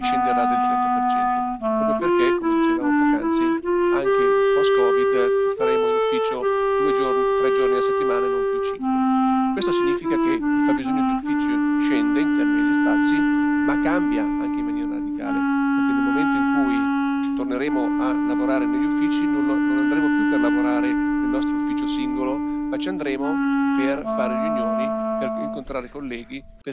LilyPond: \new Staff \with { instrumentName = "clarinet" } { \time 4/4 \tempo 4 = 75 b2 a8 f'8 e'8 d'8 | e'8 f'8 g'2 a'4 | g'2. c'4 | f'8 e'8 d'8 c'8 d'2~ |
d'2. cis'4~ | cis'2 d'2~ | d'1~ | d'4 cis'4 a2 | }